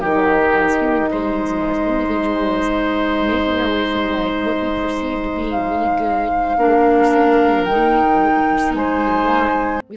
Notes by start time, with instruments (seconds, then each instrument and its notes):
0.00 bassoon D#3, oboe G4, flute D#5
0.06 clarinet D#4
1.10 bassoon G#3, oboe C5
5.50 flute F5
6.57 bassoon A#3, clarinet D4, oboe A#4
7.63 bassoon D#3, clarinet D#4, flute G5
8.74 bassoon G#3, oboe C5, flute G#5